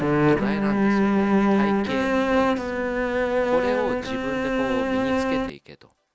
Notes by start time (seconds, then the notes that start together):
0.00 D3
0.39 G3
1.86 C4
2.56 B3
4.05 C4